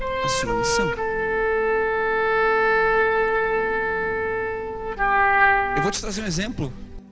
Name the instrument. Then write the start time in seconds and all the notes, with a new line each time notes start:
oboe
0.00 C5
0.46 A#4
0.97 A4
4.97 G4